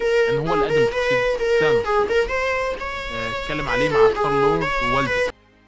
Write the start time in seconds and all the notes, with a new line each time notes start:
0.00 A#4
0.46 G#4
0.69 A#4
0.92 B4
1.39 A#4
1.84 G#4
2.09 A#4
2.28 C5
2.80 C#5
3.68 B4
3.90 A4
4.15 G#4
4.61 C#5
5.06 B4